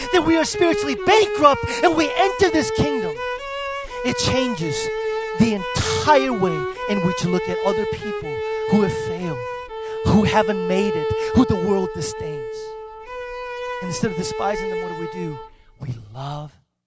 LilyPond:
\new Staff \with { instrumentName = "violin" } { \time 4/4 \tempo 4 = 124 b'8 ais'8 gis'4 fis'8 gis'8 ais'4 | b'4 a'4. b'8 cis''4 | b'4. a'2 b'8 | a'8 g'8 fis'4 b'4 a'4~ |
a'8 gis'8 a'2 b'4 | a'1~ | a'2. b'4~ | b'4 a'2. | }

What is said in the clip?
that we are spiritually bankrupt and we enter this kingdom, it changes the entire way in which you look at other people who have failed, who haven't made it, who the world disdains. And instead of despising them, what do we do? We love,